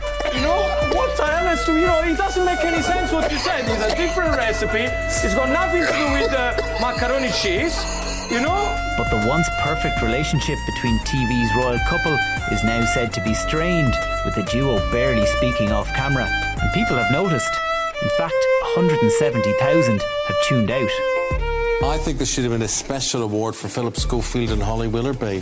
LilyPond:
\new Staff \with { instrumentName = "violin" } { \time 4/4 \tempo 4 = 87 d''2 e''4 fis''4~ | fis''4 e''2.~ | e''1 | f''2. ais''4 |
a''4 g''4 f''4 e''4~ | e''4 d''2 g''4 | f''4 e''4 d''8 c''8 ais'4 | c''4 d''4 c''4 ais'4 | }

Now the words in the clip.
You know what the hell is to you know? It doesn't make any sense what you said. It's a different recipe. It's got nothing to do with uh, macaroni cheese. You know. But the once perfect relationship between TV's royal couple is now said to be strained, with the duo barely speaking off camera, and people have noticed. In fact, 170,000 have tuned out. I think there should have been a special award for Phillip Schofield and Holly Willoughby